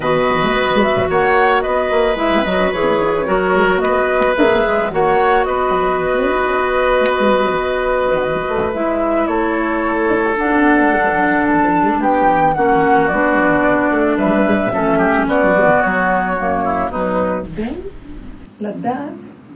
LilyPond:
<<
  \new Staff \with { instrumentName = "flute" } { \time 4/4 \tempo 4 = 110 dis''4. e''8 fis''4 dis''4 | e''8 dis''8 cis''2 dis''4 | e''4 fis''4 dis''2~ | dis''1 |
e''4 cis''2 fis''4~ | fis''4 a''4 g''4 fis''4 | d''2 e''2 | d''4 cis''2 b'4 | }
  \new Staff \with { instrumentName = "oboe" } { \time 4/4 b'2 cis''4 b'4~ | b'2 ais'4 b'4~ | b'4 cis''4 b'2~ | b'1~ |
b'4 a'2.~ | a'2 g'4 fis'4~ | fis'2 b'4 a'8 g'8 | fis'2~ fis'8 e'8 dis'4 | }
  \new Staff \with { instrumentName = "clarinet" } { \time 4/4 fis'1 | e'8 fis'8 gis'4 fis'2 | gis'4 fis'2.~ | fis'1 |
e'2. d'4~ | d'2. cis'4 | d'2. cis'4~ | cis'8 b4. ais4 fis4 | }
  \new Staff \with { instrumentName = "bassoon" } { \time 4/4 b,4 b4 ais4 b8 ais8 | gis8 fis8 e4 fis4 b4 | ais8 gis8 ais4 b2~ | b2.~ b8 a8 |
gis4 a2 d'4~ | d'2 b4 ais4 | b4. a8 g4 a4 | b4 fis4 fis,4 b,4 | }
>>